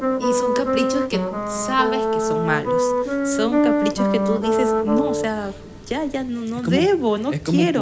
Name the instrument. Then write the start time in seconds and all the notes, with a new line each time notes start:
bassoon
0.00 C4
0.19 B3
0.64 C4
1.12 F#3
1.31 G#3
1.76 A3
2.63 B3
3.05 C#4
3.50 D4
3.96 G3
4.41 A3
4.84 D3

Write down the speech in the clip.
y son caprichos que sabes que son malos. Son caprichos que tú dices, no, o sea, ya, ya, no, no debo, no es quiero.